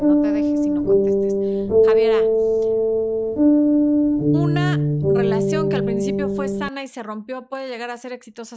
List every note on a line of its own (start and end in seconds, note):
0.00 0.83 D4
0.85 1.69 G3
1.69 3.36 A3
3.36 4.19 D4
4.19 5.02 D3
5.02 6.69 G3